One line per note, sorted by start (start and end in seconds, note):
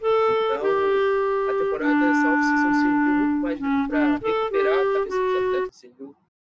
0.00 0.60 A4
0.60 1.79 G4
1.79 3.58 D4
3.58 3.88 C#4
3.88 4.18 D4
4.21 4.51 A4
4.51 5.07 G4
5.07 5.67 F#4